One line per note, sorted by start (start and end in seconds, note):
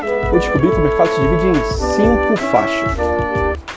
0.00 0.59 G#3
0.00 0.60 B3
0.00 0.60 B4
0.00 0.31 E5
0.33 0.59 D5
0.59 1.80 A3
0.59 1.77 E4
0.59 1.76 A4
0.59 1.77 C#5
1.76 2.39 B3
1.76 2.36 D4
1.76 2.35 G4
1.76 2.37 D5
2.37 2.97 C#4
2.37 2.96 C#4
2.37 2.96 E4
2.37 2.96 E5
2.96 3.54 A#3
2.96 3.55 D4
2.96 3.27 F4
2.96 3.55 D5
3.29 3.55 G4